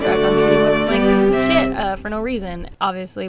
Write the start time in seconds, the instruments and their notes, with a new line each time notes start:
0.00 cello D3, viola A3, violin F#4 D5
0.87 cello G3, viola B3, violin G4
1.30 cello C3, viola C4, violin E5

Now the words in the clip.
back on treating women like pieces of shit uh, for no reason, obviously.